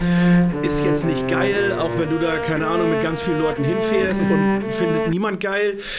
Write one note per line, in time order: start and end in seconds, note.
0.00 0.51 F3
0.52 1.01 D3
1.01 1.52 C3
1.54 2.03 A#2
2.03 2.55 A#3
2.59 3.07 A3
3.07 3.56 A#3
3.56 4.07 A3
4.10 4.61 G3
4.61 5.12 A3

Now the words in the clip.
ist jetzt nicht geil, auch wenn du da, keine Ahnung, mit ganz vielen Leuten hinfährst und findet niemand geil.